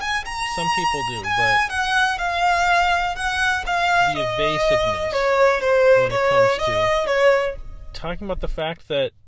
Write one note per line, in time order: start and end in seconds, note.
0.00 0.24 G#5
0.25 1.22 A#5
1.23 1.69 G#5
1.69 2.18 F#5
2.18 3.15 F5
3.15 3.64 F#5
3.66 4.15 F5
4.15 5.12 D#5
5.12 5.60 C#5
5.60 6.09 C5
6.10 6.59 C#5
6.59 7.06 D#5
7.06 7.55 C#5